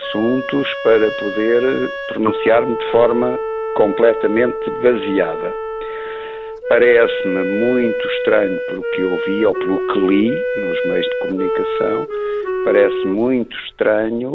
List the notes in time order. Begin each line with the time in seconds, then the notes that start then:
0.00 C#5
2.19 A4
6.61 B4
8.80 A#4
9.51 F#4
10.23 B4
11.35 A4
12.07 G#4
12.42 F#4